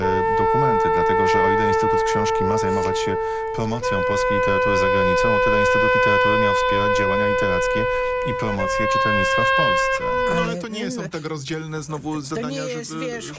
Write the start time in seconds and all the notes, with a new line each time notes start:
0.00 A4
3.81 B4
8.58 C5
10.00 B4